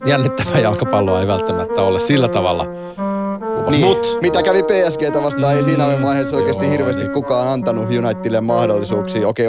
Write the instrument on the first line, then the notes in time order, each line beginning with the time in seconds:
bassoon
0.01 C4
0.44 F3
0.83 C4
1.05 A#3
1.28 A3
1.67 A#3
2.09 F3
2.97 G3
3.39 A3
3.80 A#3
4.23 D#3
5.06 D#4
5.27 C#4
5.51 C4
5.92 C#4
6.33 A#3
6.57 F#3
6.77 C#4
7.19 C#3
7.60 F#3
8.47 F3
8.87 F#3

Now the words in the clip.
jännittävää jalkapalloa ei välttämättä ole sillä tavalla luvassa. Niin. Mut, Mitä kävi PSGtä vastaan, mm, ei siinä vaiheessa oikeasti joo, hirveästi niin. kukaan antanut Unitedille mahdollisuuksia. Okei,